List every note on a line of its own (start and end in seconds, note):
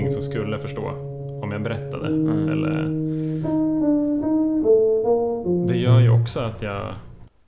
0.00 2.00 C#3
2.00 3.42 D#3
3.43 3.80 D#4
3.80 4.21 D4
4.21 4.62 D#4
4.63 5.03 A3
5.03 5.44 A#3
5.44 5.84 F3
5.84 6.25 A#2